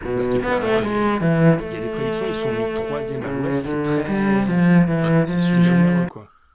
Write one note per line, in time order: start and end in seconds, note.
0.04 0.42 B2
0.42 0.62 B3
0.62 0.82 A3
0.82 1.20 G#3
1.20 1.59 E3
1.59 3.21 A3
3.25 3.64 C#3
3.64 4.04 D3
4.07 4.47 G3
4.47 4.87 F3
4.87 5.27 E3
5.27 6.08 F3